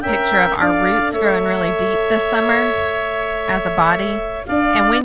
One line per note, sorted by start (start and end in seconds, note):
0.00 0.58 C#4
0.00 0.59 A#4
0.00 0.58 E5
0.00 0.56 G5
0.59 1.11 D4
0.59 5.02 A4
0.59 1.13 D5
0.59 1.12 F5
1.11 4.45 A3
1.11 4.46 C#5
1.11 4.45 E5
4.45 5.02 D4
4.45 5.02 D5
4.45 5.01 F5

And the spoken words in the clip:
picture of our roots growing really deep this summer as a body. And when